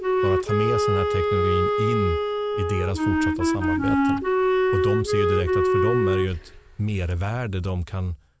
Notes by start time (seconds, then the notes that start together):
0.00 F#4
0.45 G#4
2.94 D#4
3.36 E4
3.57 D#4
3.77 C#4
4.21 F#4
5.04 G#4
5.43 F#4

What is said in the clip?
bara ta med sig den här teknologin in i deras fortsatta samarbeten. Och de ser ju direkt att för dem är det ju ett mervärde de kan